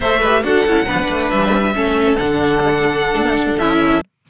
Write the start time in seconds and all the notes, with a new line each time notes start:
0.00 A3 A4 C5 E5
0.20 G4 B4
0.43 D4 F#4 A4 F#5
0.67 C#4 E4
0.86 B3 D4 B4
1.09 A3
1.29 G3 E5
1.74 A3 C#4 A4
2.17 D3 D4 F#5
3.15 D4
3.58 C#4 E4 E5